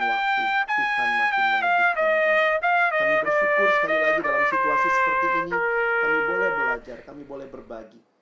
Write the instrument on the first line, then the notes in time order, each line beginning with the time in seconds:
trumpet
0.00 G5
0.67 G#5
1.32 G5
1.62 F5
1.95 D#5
2.62 F5
2.91 D#5
3.24 D5
3.87 D#5
4.23 D5
4.51 C5
5.51 A#4